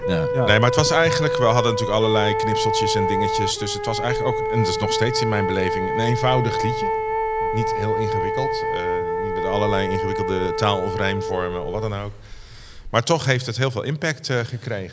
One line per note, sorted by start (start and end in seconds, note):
0.00 2.00 B4
2.00 3.52 A4
3.55 4.06 G#4
4.06 11.94 A4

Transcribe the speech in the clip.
Ja. Ja. Nee, maar het was eigenlijk, we hadden natuurlijk allerlei knipseltjes en dingetjes. Dus het was eigenlijk ook, en dat is nog steeds in mijn beleving, een eenvoudig liedje. Niet heel ingewikkeld. eh, niet met allerlei ingewikkelde taal- of rijmvormen of wat dan ook. Maar toch heeft het heel veel impact eh, gekregen.